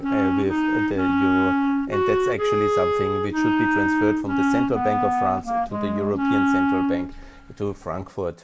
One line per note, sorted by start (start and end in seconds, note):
0.00 0.46 C#4
0.46 0.93 D#4
0.93 1.88 C#4
1.88 2.35 F#4
2.36 3.29 G#4
3.29 4.24 D#4
4.24 4.71 C#4
4.71 5.42 B3
5.43 5.67 A#3
5.68 6.14 G#3
6.14 7.08 C#4